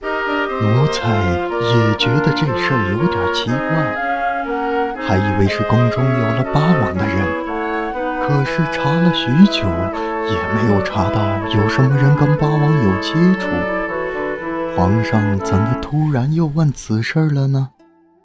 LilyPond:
<<
  \new Staff \with { instrumentName = "flute" } { \time 4/4 \tempo 4 = 121 dis''2 f''4 d''4 | ais'4 c''4 cis''4 dis''4 | f''4 fis''4 gis''4 dis''4 | e''4 dis''4 cis''4 fis''4~ |
fis''4 gis''2 e''4 | cis''4. d''8 e''4 cis''4 | b'4 cis''2 d''4 | cis''8 b'2~ b'8 a'4 | }
  \new Staff \with { instrumentName = "oboe" } { \time 4/4 ais'4 c''2 ais'4 | f'4 a'4 ais'4 gis'4~ | gis'4 ais'4 gis'4 c''4 | cis''4 a'4 gis'4 cis''4 |
b'1 | a'2 b'4 a'4 | fis'8 gis'8 a'2.~ | a'2 gis'4 e'4 | }
  \new Staff \with { instrumentName = "clarinet" } { \time 4/4 g'2 f'2 | d'4 f'2 dis'4 | cis'2 dis'4 gis'4~ | gis'4 fis'4 e'2 |
dis'4 e'2.~ | e'4 fis'4 e'2 | d'4 e'2 d'8 e'8 | fis'4 e'4. d'8 cis'4 | }
  \new Staff \with { instrumentName = "bassoon" } { \time 4/4 dis'8 d'8 c'8 ais8 a8 f8 ais4 | ais,4 f4 ais4 c'4 | cis'4 ais4 c'4 gis4 | cis'4. c'8 cis'8 b8 a4 |
b4 e2 gis4 | a4 gis8 fis8 gis4 a4 | b4 a4 gis4 fis4 | e8 d8 e2 a,4 | }
>>